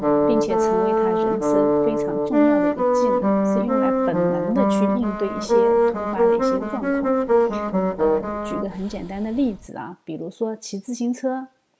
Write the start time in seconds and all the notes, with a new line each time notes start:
0.00 D3
0.48 A3
1.39 D3
2.30 D4
2.76 B3
3.21 G3
3.66 C4
4.12 F3
4.54 G3
5.01 G#3
5.48 A#3
5.93 G#3
6.16 A#3
6.38 C4
6.59 G#3
6.81 C#4
7.03 C4
7.28 A#3
7.49 G#3
7.71 F#3
7.98 D#3
8.21 G#3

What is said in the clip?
并且成为他人生非常重要的一个技能，是用来本能的去应对一些突发的一些状况。呃，举个很简单的例子啊，比如说骑自行车，